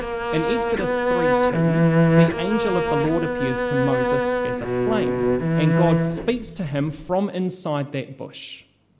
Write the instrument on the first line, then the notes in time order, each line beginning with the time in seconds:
cello
0.00 A#3
0.78 B3
1.53 E3
2.31 A#3
3.08 B3
4.63 B2
5.39 E3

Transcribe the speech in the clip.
In Exodus 3 2, the angel of the Lord appears to Moses as a flame, and God speaks to him from inside that bush.